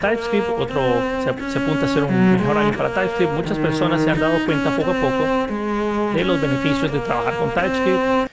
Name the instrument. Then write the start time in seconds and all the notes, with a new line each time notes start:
cello
0.02 A#3
0.68 C4
1.40 C#4
2.08 F#3
2.38 G#3
2.74 A#3
3.45 D#3
4.15 D#4
4.49 C#4
4.81 C4
5.48 G#3
6.21 C#4
6.88 A#3
7.60 C4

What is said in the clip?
TypeScript, otro se, apunta a ser un mejor año para TypeScript. Muchas personas se han dado cuenta poco a poco de los beneficios de trabajar con TypeScript.